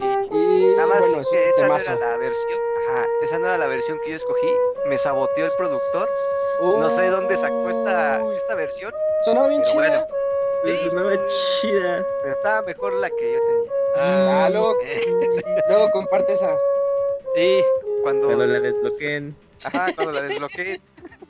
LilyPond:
\new Staff \with { instrumentName = "horn" } { \time 4/4 \tempo 4 = 101 g'8 gis'8 ais'4 c''4 ais'4~ | ais'2. b'4 | cis''1~ | cis''2. dis''4~ |
dis''4 cis''2.~ | cis''4. b'8 ais'4 cis''4~ | cis''8 b'8 ais'4 dis''4 cis''4~ | cis''4 c''4 gis'2 | }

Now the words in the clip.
Sí. Y Nada más bueno, es un esa no temazo. era la versión. Ajá, esa no era la versión que yo escogí. Me saboteó el productor. No sé dónde sacó esta, Uy, esta versión, Sonaba bien chida. bueno. Sí, sonaba bien. chida. pero estaba mejor la que yo tenía. Ah, luego, Eh, luego comparte esa. sí, cuando, Cuando la desbloqueen. ajá, cuando la desbloqueé.